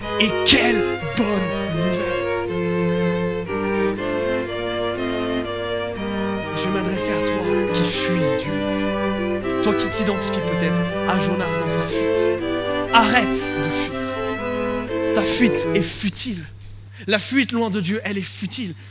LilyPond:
<<
  \new Staff \with { instrumentName = "violin" } { \time 4/4 \tempo 4 = 121 dis''4 f''2 dis''4 | cis''4 c''2 ais'4 | c''4 d''4 dis''4 d''4 | dis''2 c''4 b'4 |
c''4 d''2 e''4~ | e''4 d''2 e''8 d''8 | c''4 d''4 e''4 g''4 | e''2 c''4 b'4 | }
  \new Staff \with { instrumentName = "violin" } { \time 4/4 b'8 ais'8 gis'4 cis''4. c''8~ | c''8 ais'8 a'2 g'4 | f'1 | ais'2 gis'2 |
g'8 a'8 b'2 g'4 | c''2 b'2 | a'4 g'2.~ | g'8 a'8 b'4 a'4. gis'8 | }
  \new Staff \with { instrumentName = "viola" } { \time 4/4 gis'8 fis'8 f'4 ais'4. f'8~ | f'2. d'8 dis'8 | d'8 c'8 ais4 c'4 ais4~ | ais4 g'4 dis'4 f'8 d'8 |
dis'4 d'4 g'8 f'8 e'4 | a'2 g'4 gis'4 | e'8 f'8 e'8 d'8 c'4 d'4 | c'4 b4 e'4 f'8 e'8 | }
  \new Staff \with { instrumentName = "cello" } { \time 4/4 gis4 cis'8 c'8 ais8 gis8 g8 a8 | ais4 f2 g4 | a4 ais4 a4 ais4 | g4 dis4 gis4 g8 f8 |
c'4 g2 c'8 b8 | a8 g8 f4 g4 e4 | a4 b4 c'4 b4 | c'4 gis4 a4 d8 e8 | }
>>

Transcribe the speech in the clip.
Et quelle bonne nouvelle. Et je m'adresser à toi qui fuis Dieu. Toi qui t'identifies peut-être à Jonas dans sa fuite. Arrête de fuir. Ta fuite est futile. La fuite loin de Dieu, elle est futile.